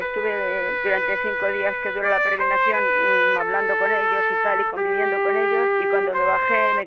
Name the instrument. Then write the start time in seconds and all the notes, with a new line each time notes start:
trumpet
0.00 B4
2.03 D5
2.39 C5
2.73 B4
3.38 A4
4.76 G4
6.13 C5